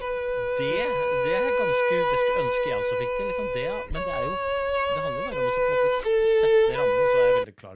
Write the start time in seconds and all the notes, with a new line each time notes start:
0.00 B4
3.94 C#5
5.31 B4
6.04 A4
6.73 B4